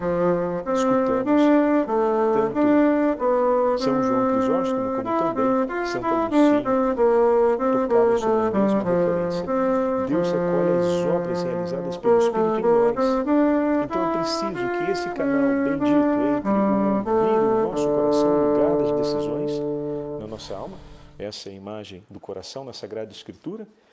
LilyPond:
\new Staff \with { instrumentName = "bassoon" } { \time 4/4 \tempo 4 = 95 f4 c'4 d'4 a4 | d'4 b4 c'2 | e'8 c'8 f'8 e'8 d'8 c'8 ais4 | c'8 ais8 a8 g8 f4 c'4 |
f2. ais8 a8 | ais8 c'8 d'4 e'4 f'4 | cis'4 d'4 g4 a4 | d1 | }